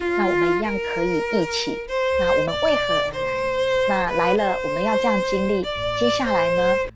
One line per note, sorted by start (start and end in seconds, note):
0.00 0.62 F4
0.62 1.87 A#4
1.88 2.48 C5
2.48 3.10 D5
3.12 4.06 C5
4.07 4.37 B4
4.37 5.62 C5
5.63 6.24 D5
6.24 6.87 C5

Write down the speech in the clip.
那我们一样可以一起。那我们为何而来？那来了，我们要这样经历。接下来呢？